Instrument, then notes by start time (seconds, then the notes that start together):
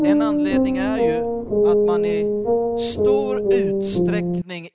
tuba
0.00 D4
0.51 C4
0.97 A#3
1.49 G#3
2.45 A#3
2.96 G#3
3.44 G3
3.94 F3